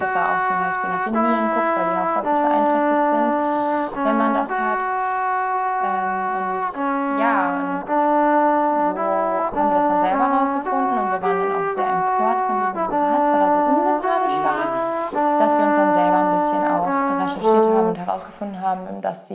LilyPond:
\new Staff \with { instrumentName = "trombone" } { \time 4/4 \tempo 4 = 107 fis'2 e'2 | d'2. cis'4 | fis'1 | cis'2 d'2 |
e'4 d'4 cis'4 fis'4 | g'4 fis'4.~ fis'16 e'16 d'4~ | d'4 fis'4 e'4 d'4~ | d'2 cis'4 a4 | }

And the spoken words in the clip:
dass er auch zum Beispiel nach den Nieren guckt, weil die auch häufig beeinträchtigt sind, wenn man das hat. Ähm, und ja, und so haben wir das dann selber rausgefunden und wir waren dann auch sehr empört von diesem Arzt, weil er so unsympathisch war, dass wir uns dann selber ein bisschen auch recherchiert haben und herausgefunden haben, dass die